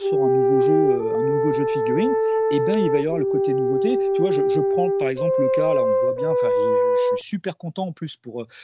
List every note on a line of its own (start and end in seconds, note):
0.00 0.99 G4
0.99 3.06 A4
3.08 5.15 G4
5.15 6.16 C5
6.16 7.20 B4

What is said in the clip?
sort un nouveau jeu, euh, un nouveau jeu de figurines, eh ben il va y avoir le côté nouveauté. Tu vois, je, je prends par exemple le cas là, on voit bien, enfin, et je, suis super content en plus pour